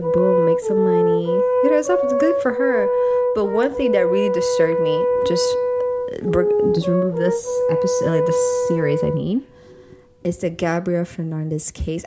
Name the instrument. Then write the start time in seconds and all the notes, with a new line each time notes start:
horn
0.00 B4
0.62 A4
1.24 B4
1.84 C#5
2.47 B4
3.40 A#4
3.71 B4
6.21 G#4
6.80 C#5
7.12 A#4
7.43 B4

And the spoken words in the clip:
Boom, make some money. You know, it's up. It's good for her. But one thing that really disturbed me, just just remove this episode, like this series. I mean, is the Gabriel Fernandez case.